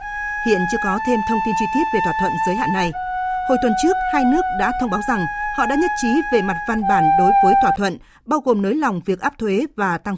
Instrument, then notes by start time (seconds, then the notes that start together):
flute
0.00 G#5
0.95 A5
2.91 F#5
4.86 G#5
6.80 G5